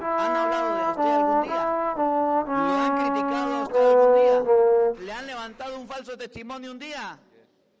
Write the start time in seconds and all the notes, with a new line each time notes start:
0.00 E4
0.96 D4
1.47 E4
1.95 D4
2.45 C#4
3.70 B3
4.44 A#3